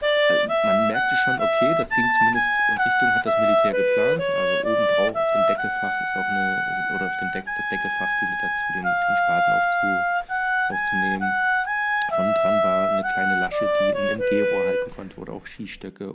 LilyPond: \new Staff \with { instrumentName = "clarinet" } { \time 4/4 \tempo 4 = 129 d''4 e''4 fis''4 e''4 | a''4 gis''4 fis''4 e''4 | b'4 cis''4 d''4 e''4 | fis''1 |
gis''2. f''4~ | f''2 fis''4 gis''4 | fis''4 gis''4 e''2 | fis''4 d''4 cis''8 b'4. | }